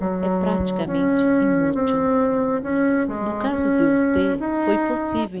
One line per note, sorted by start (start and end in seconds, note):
0.00 0.86 F#3
0.86 1.74 C#4
1.74 2.62 C4
2.63 3.07 C#4
3.08 3.49 G#3
3.49 4.38 C#4
4.39 5.27 D#4